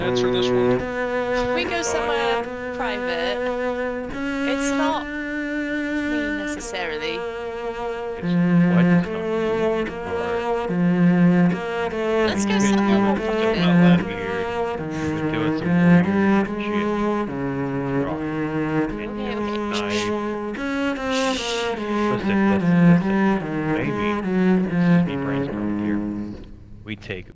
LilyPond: \new Staff \with { instrumentName = "cello" } { \time 4/4 \tempo 4 = 73 b,4 b4 ais4 b4~ | b4 cis'4 d'2 | ais2 f4 a4 | ais4 f4 ais8 a8 g4 |
a8 f8 ais4 dis4 f8 g8 | gis4 cis4 dis4 gis4~ | gis4 cis'8 c'8 ais8 gis8 g8 f8 | g8 dis8 gis8 fis8 f8 cis8 gis,4 | }